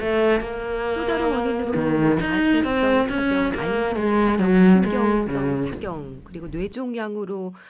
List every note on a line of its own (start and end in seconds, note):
0.00 0.40 A3
0.40 1.72 A#3
1.75 2.19 D#3
2.20 2.64 D#4
2.64 3.08 C4
3.08 3.53 C#4
3.54 3.95 A#3
3.95 4.39 G#3
4.39 4.83 F#3
4.84 5.27 G#3
5.27 5.71 C#3